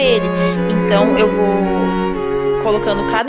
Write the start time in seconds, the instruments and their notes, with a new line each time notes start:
0.00 cello F3, viola G#3, violin G#4 C#5
0.55 viola C#4, violin B4
1.08 cello F#3
1.62 violin F#4 A#4
2.14 cello C#3, violin G#4
2.69 violin F4 A#4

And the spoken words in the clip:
ele. Então, uhum. eu vou colocando cada